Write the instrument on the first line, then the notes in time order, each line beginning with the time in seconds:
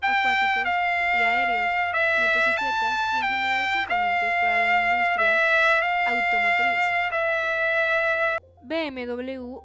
trumpet
0.02 G5
0.64 F5
1.93 E5
2.57 A5
3.22 G5
3.89 F5
5.18 E5
5.81 F5
7.11 E5